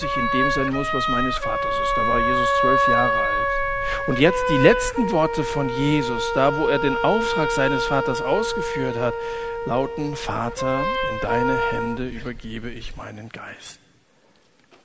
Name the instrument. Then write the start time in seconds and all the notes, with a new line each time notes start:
oboe
0.00 C#5
0.72 D#5
1.40 C#5
4.22 B4
4.94 A#4
10.56 C5
11.27 A#4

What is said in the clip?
ich in dem sein muss, was meines Vaters ist? Da war Jesus zwölf Jahre alt. Und jetzt die letzten Worte von Jesus, da wo er den Auftrag seines Vaters ausgeführt hat, lauten, Vater, in deine Hände übergebe ich meinen Geist.